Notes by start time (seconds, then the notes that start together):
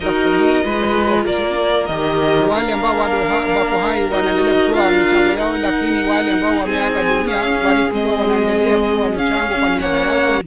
0.00 D#4 F#4 A#4 D#5
0.62 G#3 F4 B4
1.24 A#3 A#4 D5
1.86 D#3 G4 D#5
2.54 A#3 D4 F5
4.10 D#4 F#4 D#5
4.72 D4 F4 F5
5.37 D#4 F#5
6.62 C4 G#4 G#5
7.25 C#4 F5
7.91 G#3 C4 D#5
9.14 C#4 F5
9.80 A#3 C#5 F#5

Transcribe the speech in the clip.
daftari hii katika ofisi. Na wale ambao wado wako hai wanaendelea kutoa michango yao lakini wale ambao wameaga dunia warithi wao wanaendelea kutoa mchango kwa niaba yao. Kwa hiyo